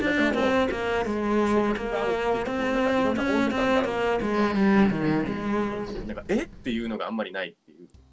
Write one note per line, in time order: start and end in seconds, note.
0.00 0.34 D4
0.34 0.68 C4
0.71 1.05 A#3
1.05 1.75 G#3
1.76 2.46 A#3
2.46 3.16 C4
3.16 3.50 C#4
3.50 3.84 C4
3.84 4.19 A#3
4.21 4.55 G#3
4.55 4.90 G3
4.90 5.25 D#3
5.25 5.94 G#3